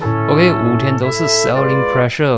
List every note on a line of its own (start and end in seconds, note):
0.00 1.04 A2
0.00 1.02 C#4
0.00 1.02 E4
0.00 1.02 A4
1.02 1.53 A3
1.02 1.53 E4
1.02 1.53 A4
1.02 1.53 E5
1.53 2.03 G#3
1.53 2.05 F4
1.53 2.04 B4
1.53 2.04 D5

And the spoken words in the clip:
，OK，五天都是 selling pressure。